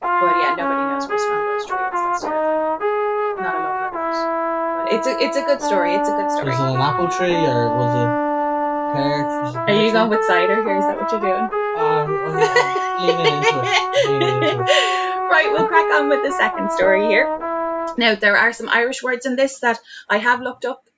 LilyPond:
\new Staff \with { instrumentName = "trombone" } { \time 4/4 \tempo 4 = 107 f'4 cis'4 gis'4 fis'8 f'8 | dis'4 gis'4 fis'4 e'4~ | e'2 d'4. e'8 | fis'4 d'2.~ |
d'4 e'4 a'4 d'8 e'8 | fis'8 gis'8 a'8 g'8 fis'2~ | fis'4 gis'4 fis'4. gis'16 a'16 | gis'4 fis'8 e'8 dis'4 e'4 | }